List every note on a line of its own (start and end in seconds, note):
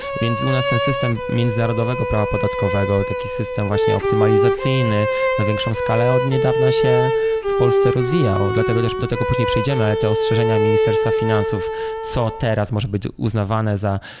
0.00 1.14 C#5
1.15 3.71 B4
3.71 3.99 A4
4.01 4.58 G4
4.58 5.72 C5
5.73 6.30 B4
6.30 7.42 A4
7.42 7.97 G4
7.97 9.11 F#4
9.13 9.68 B4
9.68 12.54 A4